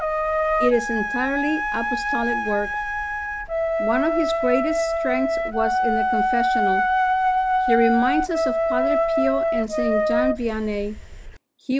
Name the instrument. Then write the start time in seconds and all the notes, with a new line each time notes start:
flute
0.00 D#5
0.70 G#5
3.48 E5
5.50 F#5
8.28 E5
9.68 D#5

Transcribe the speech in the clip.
It is entirely apostolic work. One of his greatest strengths was in the confessional. He reminds us of Padre Pio and St. John Vianney. He